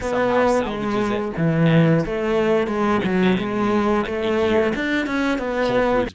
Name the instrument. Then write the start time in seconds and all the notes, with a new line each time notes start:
cello
0.00 B3
0.64 G#3
1.37 E3
2.05 A3
2.67 G#3
3.03 F#3
3.38 G#3
4.05 A3
4.75 D4
5.06 C#4
5.38 B3